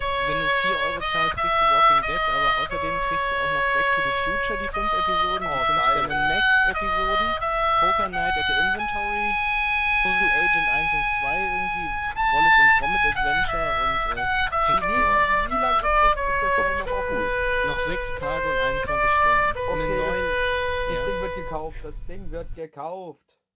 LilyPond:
\new Staff \with { instrumentName = "oboe" } { \time 4/4 \tempo 4 = 89 cis''4. dis''8 e''4 dis''4 | cis''2. dis''4 | e''4 fis''4 dis''4 e''4 | fis''4 gis''2.~ |
gis''2 a''4 gis''8 fis''8 | e''4 fis''8 e''8 d''4 e''8 d''8 | cis''4 b'2 c''4 | d''4 b'2. | }